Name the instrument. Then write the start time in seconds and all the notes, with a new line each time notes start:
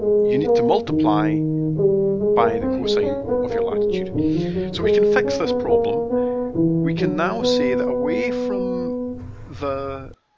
tuba
0.00 G#3
0.43 A#3
0.88 D#3
1.77 G3
2.19 G#3
2.39 A#3
2.61 C4
2.82 G#3
3.03 C#4
3.27 B3
3.49 A#3
3.69 G#3
3.90 F#3
4.14 D#3
4.34 F3
4.54 F#3
4.81 G#3
5.24 C#4
5.43 B3
5.67 A#3
6.10 B3
6.54 E3
6.98 F#3
7.40 B3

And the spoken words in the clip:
you need to multiply by the cosine of your latitude. So we can fix this problem. We can now say that away from the